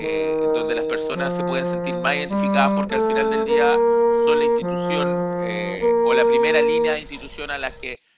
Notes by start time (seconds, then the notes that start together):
0.00 D#3
1.14 F3
2.29 G3
2.88 A3
3.47 A#3
4.60 F3
5.80 A#3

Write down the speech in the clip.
donde las personas se pueden sentir más identificadas porque al final del día son la institución o la primera línea de institución a las que